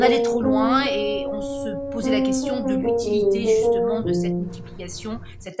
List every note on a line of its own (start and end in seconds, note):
0.00 0.41 A#3
0.42 0.80 C4
0.80 2.02 C#4
2.03 2.42 C4
2.42 2.62 C#4
2.62 2.83 C4
2.83 3.04 A#3
3.04 3.21 G#3
3.21 3.41 G3
3.44 3.62 A3
3.62 4.02 A#3
4.04 4.45 F3